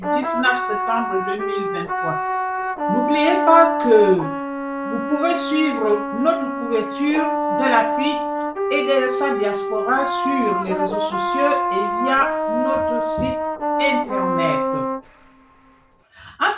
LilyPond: \new Staff \with { instrumentName = "trombone" } { \time 4/4 \tempo 4 = 128 d'8 e'8 fis'2 g'4 | fis'2 d'2~ | d'4 cis'2.~ | cis'2.~ cis'16 d'8.~ |
d'2~ d'16 g'4.~ g'16~ | g'4~ g'16 f'4. dis'16 d'16 dis'8 f'16~ | f'2 dis'2~ | dis'4 d'4 c'2 | }